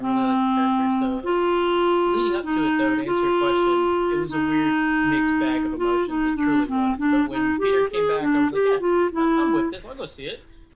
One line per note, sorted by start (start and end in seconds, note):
0.00 1.21 C4
1.23 2.42 F4
2.42 3.03 D#4
3.05 4.26 F4
4.28 5.77 D#4
5.77 6.07 F4
6.07 6.35 D#4
6.35 6.66 D4
6.66 6.96 C4
6.97 7.27 D4
7.30 7.58 D#4
7.58 7.88 G4
7.91 8.20 G#4
8.20 8.50 D4
8.52 8.80 G4
8.80 9.10 F4
9.11 9.72 E4